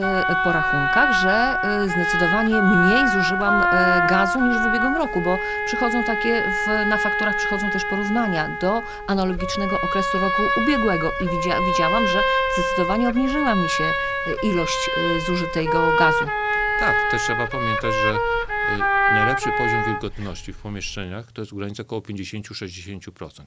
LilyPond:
\new Staff \with { instrumentName = "oboe" } { \time 4/4 \tempo 4 = 96 fis'2. gis'4 | fis'4. f'4. fis'4 | gis'1~ | gis'2. cis''4~ |
cis''2 c''2~ | c''4 cis''2 c''4~ | c''4 ais'4 gis'2 | cis''8 c''8 ais'8 gis'8 g'4 gis'4 | }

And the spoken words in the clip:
y, po rachunkach, że y, zdecydowanie mniej zużyłam gazu niż w ubiegłym roku, bo przychodzą takie, w, na fakturach przychodzą też porównania do analogicznego okresu roku ubiegłego i widzia, widziałam, że zdecydowanie obniżyła mi się ilość zużytego gazu. Tak, też trzeba pamiętać, że najlepszy poziom wilgotności w pomieszczeniach to jest w granicach około 50-60%.